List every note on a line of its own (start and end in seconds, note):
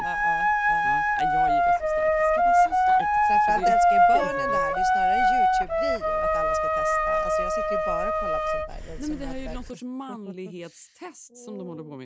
0.00 1.18 G#5
1.18 1.48 F#5
1.48 1.78 F5
1.79 2.37 D#5
2.37 2.67 F5
2.69 2.99 F#5
2.99 3.59 G#5
3.61 4.18 F5
4.18 4.73 C#5
4.73 5.63 F#5
5.68 5.98 E5
5.99 8.69 D#5